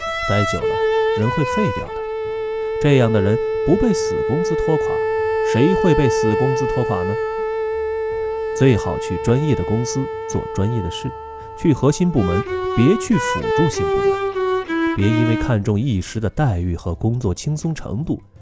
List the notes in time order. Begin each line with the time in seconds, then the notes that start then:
0.00 E5
0.61 A4
1.22 B4
1.87 A4
12.16 G4
12.46 F#4
13.12 B4
13.41 A4
13.74 G4
14.33 F#4
14.68 E4
14.99 D#4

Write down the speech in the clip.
待久了人会废掉的。这样的人不被死工资拖垮，谁会被死工资拖垮呢？最好去专业的公司做专业的事，去核心部门，别去辅助性部门。别因为看重一时的待遇和工作轻松程度，